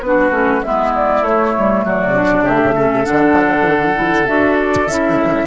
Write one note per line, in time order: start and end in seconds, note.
0.00 0.30 B3
0.00 0.31 D4
0.00 0.62 B4
0.07 0.65 F#4
0.30 0.60 A3
0.30 0.61 C#4
0.62 1.21 G#3
0.62 1.23 B3
0.62 1.84 E4
0.62 0.93 E5
0.95 1.24 D5
1.21 1.52 A3
1.21 2.14 A3
1.21 1.84 C#5
1.58 1.84 G3
1.84 2.45 F#3
1.84 2.44 F#4
1.84 2.48 D5
2.14 2.74 D4
2.44 3.07 A3
2.44 2.74 G4
2.44 3.05 E5
2.75 3.04 C#4
2.75 5.46 A4
3.04 4.27 D3
3.04 3.94 D4
3.04 4.26 F#5
3.94 4.24 E4
4.26 4.87 D4
4.26 4.87 F#4
4.26 4.56 E5
4.59 4.87 D5
4.87 5.46 C#4
4.87 5.46 E4
4.87 5.46 E5